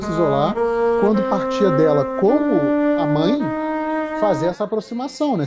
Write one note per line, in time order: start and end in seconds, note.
0.01 0.54 G#3
0.54 1.11 A#3
1.13 2.26 C4
2.26 3.39 D4
3.39 4.52 D#4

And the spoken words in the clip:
se isolar quando partia dela, como a mãe, fazer essa aproximação, né?